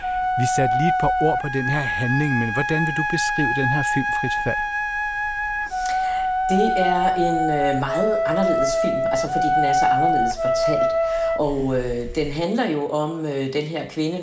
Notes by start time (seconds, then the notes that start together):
0.00 F#5
1.39 G#5
5.68 F#5
7.85 E5
9.26 F#5
10.35 E5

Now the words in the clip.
Vi satte lige et par ord på den her handling, men hvordan vil du beskrive den her film Frit Fald? Det er en øh, meget anderledes film, altså fordi den er så anderledes fortalt. Og øh, den handler jo om øh, den her kvinde.